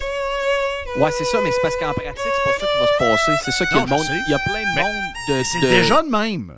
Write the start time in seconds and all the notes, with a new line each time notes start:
0.00 C#5
0.85 B4
2.16 C#5
2.59 D5
2.99 E5
3.43 F#5
3.86 G5
5.14 A#5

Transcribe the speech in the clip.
Ouais, c'est ça, mais c'est parce qu'en pratique, c'est pas ça qui va se passer. C'est ça a Non, le monde. sais. Il y a plein de Mais- monde de. C'est de- déjà de même.